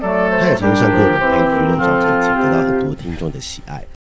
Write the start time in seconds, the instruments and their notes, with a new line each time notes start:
0.00 bassoon F#3, clarinet A3, oboe A4, flute D5
0.30 flute C5
0.59 bassoon G3, clarinet D4, oboe G4, flute A#4
0.90 bassoon F3
1.18 bassoon E3, clarinet C4, flute C5
1.50 flute A#4
1.77 bassoon F3, oboe F4, flute A4
2.35 bassoon C3, flute G4